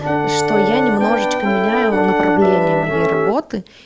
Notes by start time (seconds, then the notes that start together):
0.00 D4 A4 F#5
0.06 D4
0.50 C#4
0.98 B3 B4 G5
1.44 C#4 E4 A4
1.91 D4 F#5
2.39 G3 B4 E5
2.85 A3 C#4 A4
3.11 G4